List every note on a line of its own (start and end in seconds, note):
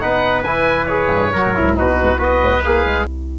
0.00 0.44 B3
0.00 0.43 D#4
0.00 1.32 B4
0.00 0.43 F#5
0.43 1.31 E3
0.43 0.89 E4
0.43 0.85 G#5
0.85 1.32 G#4
0.85 1.72 C#5
1.32 1.76 F#3
1.32 1.54 F#4
1.32 1.75 A#4
1.54 1.76 E4
1.76 2.18 B2
1.76 2.18 D#4
1.76 2.18 F#4
1.76 2.20 B4
2.18 2.62 B3
2.18 2.62 F#4
2.18 3.05 B4
2.18 2.63 D#5
2.63 2.84 A#3
2.63 3.07 G#4
2.63 3.07 F5
2.84 3.06 G#3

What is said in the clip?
au centre jeunesse le plus proche